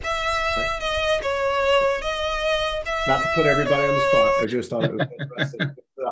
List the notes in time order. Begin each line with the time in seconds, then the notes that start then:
0.03 E5
0.80 D#5
1.22 C#5
2.01 D#5
2.85 E5
3.65 C#5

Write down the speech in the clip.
Okay. Cool. Not to put everybody on the spot, I just thought it was interesting.